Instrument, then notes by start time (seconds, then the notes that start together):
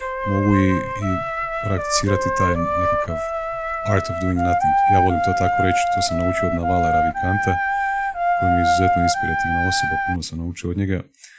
flute
0.00 C5
1.01 E5
1.77 D5
2.06 C5
2.54 D5
3.07 E5
4.35 F5
4.59 G5
5.08 F5
6.08 E5
6.61 F5
7.13 G5
8.14 F5
9.13 G5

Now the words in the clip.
mogu i, i prakticirati taj nekakav art of doing nothing. Ja volim to tako reći, to sam naučio od Navala Ravikanta, koji mi je izuzetno inspirativna osoba, puno sam naučio od njega.